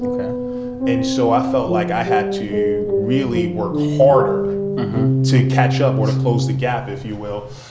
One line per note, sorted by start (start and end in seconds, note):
0.00 0.80 B3
0.80 1.62 C4
1.66 2.05 F3
2.05 2.46 G3
2.50 2.87 G#3
2.87 3.28 G3
3.32 3.70 F3
3.70 4.10 D3
4.10 4.92 G3
4.93 6.58 C3